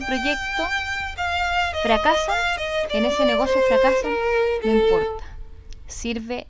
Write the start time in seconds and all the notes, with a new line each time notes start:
0.00 G5
1.17 F5
1.73 D#5
2.28 F5
2.57 D#5
2.89 D5
3.45 C5
4.02 A#4
4.61 A4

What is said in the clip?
proyecto fracasan, en ese negocio fracasan, no importa. Sirve